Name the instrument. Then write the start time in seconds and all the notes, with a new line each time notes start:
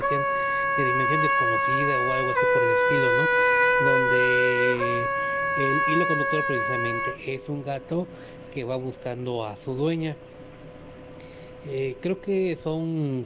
trumpet
0.00 C#5
2.35 B4
4.79 C#5
7.17 B4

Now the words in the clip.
hacían de dimensión desconocida o algo así por el estilo, ¿no? Donde el hilo conductor precisamente es un gato que va buscando a su dueña. Eh, creo que son,